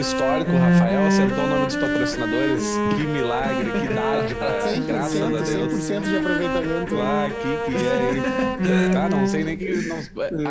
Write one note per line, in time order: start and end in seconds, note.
0.00 0.43 C4
0.46 0.87 F3
0.87 1.30 G3
1.30 1.70 C4
1.70 2.13 D4
2.15 2.57 D#4
2.57 3.00 G#3
3.01 3.44 A#3
3.44 3.64 C4
3.64 3.86 A#3
3.87 4.30 A3
4.31 4.74 A#3
4.74 6.03 D#3
6.03 6.23 D#4
6.23 6.41 D4
6.41 6.63 C4
6.65 6.86 A#3
6.89 7.30 G#3
7.30 7.72 A#3
7.72 8.14 B3
8.15 8.58 C4
8.58 9.00 F#3
9.00 9.43 G3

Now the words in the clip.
histórico. O Rafael acertou o nome dos patrocinadores. Que milagre, que dádiva. 100%, graças a Deus. 100% de aproveitamento. Ah, aqui que é, hein? ah, não sei nem que... Não,